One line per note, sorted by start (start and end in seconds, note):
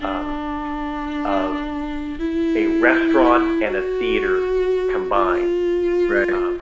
0.00 2.19 D4
2.19 3.65 E4
3.66 5.13 F#4
5.13 6.59 F4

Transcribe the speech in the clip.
um, of a restaurant and a theater combined. right, Um,